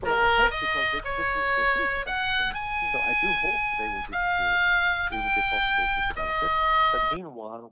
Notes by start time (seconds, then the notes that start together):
0.04 A#4
0.50 D#5
1.04 C#5
2.06 F#5
2.54 G#5
4.11 F5
5.11 G5
6.16 D#5